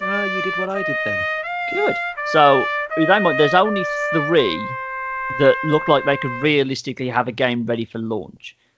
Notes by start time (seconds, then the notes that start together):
0.00 D5
0.74 D#5
1.43 F5
2.16 D5
2.89 D#5
3.64 D5
4.37 C5